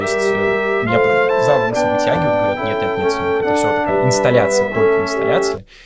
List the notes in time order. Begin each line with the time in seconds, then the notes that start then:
0.00 G3 G4 A#4 E5
0.86 A3 F4 C5 F5
1.28 E4 A5
1.70 B3 D4 D5 G5
2.55 C#4 E4 A4
3.00 A3 C#4
3.42 D4 F#5
3.86 G3 B4 E5
4.32 C#4
4.49 B3
4.72 A3 C#4 A4
5.13 G4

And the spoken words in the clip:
есть э, меня прям за волосы вытягивают, говорят, нет-нет-нет, сынок, это все такая инсталляция, только инсталляция.